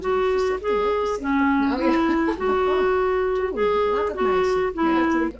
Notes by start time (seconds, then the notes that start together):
0.00 F#4
0.61 G#4
1.19 C#4
1.77 E4
2.37 F#4
3.53 G#4
4.14 F#4
4.74 E4